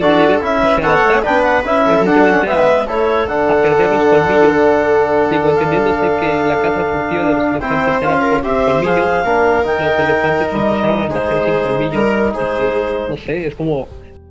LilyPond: <<
  \new Staff \with { instrumentName = "clarinet" } { \time 4/4 \tempo 4 = 146 d''4 e''4 fis''4 g''8 fis''8 | e''4 fis''4 e''4 cis''4 | fis''1~ | fis''4. f''2~ f''8~ |
f''2~ f''8 g''4 f''8~ | f''8 e''4 f''2 g''8~ | g''4. dis''4. c''4~ | c''4 ais'4 c''2 | }
  \new Staff \with { instrumentName = "viola" } { \time 4/4 a'4. b'8 cis''4 b'4~ | b'8 a'4. b'4 a'4~ | a'1~ | a'1~ |
a'2~ a'8 c''4. | ais'8 c''2 ais'4.~ | ais'2. gis'4~ | gis'4 ais'4 gis'2 | }
  \new Staff \with { instrumentName = "trombone" } { \time 4/4 fis'4 e'4 a'4 d'4 | e'4 d'8 cis'8 b4 e'4 | d'1~ | d'1~ |
d'2~ d'8 e'4 f'8~ | f'8 g'4 gis'4 d'4 dis'8~ | dis'1~ | dis'1 | }
  \new Staff \with { instrumentName = "bassoon" } { \time 4/4 d'4 cis'4 b8 a8 b4 | cis'4 d'4 gis4 a4 | d1~ | d1~ |
d4. d'4 c'4 cis'8~ | cis'8 c'4 f4 ais4 dis8~ | dis4. g4. gis4~ | gis4 g4 gis2 | }
>>